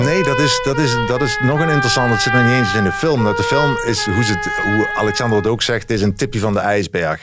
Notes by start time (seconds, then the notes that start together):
0.00 B4
0.73 A#4
1.15 G#4
1.55 G4
3.16 A#4
3.96 G#4